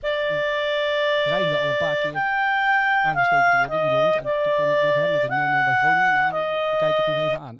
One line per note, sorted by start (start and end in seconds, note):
0.02 2.13 D5
2.13 3.14 G5
3.14 3.67 F5
3.67 4.20 D#5
4.23 5.29 D5
5.29 6.32 F#5
6.32 7.37 D#5